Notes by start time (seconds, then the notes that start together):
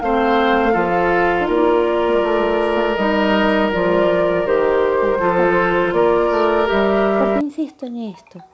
0.00 A3 C4 C5 F5
0.72 F3 F4 A4
1.48 A#3 A#4 D5
2.23 A3
2.96 G3 D#4 D#5
3.71 F3 F4 D5
4.45 D#3 G4 C5
5.19 F3 F4 A4
5.92 A#3 A#4 D5
6.31 A3
6.65 G4 E5
6.71 G3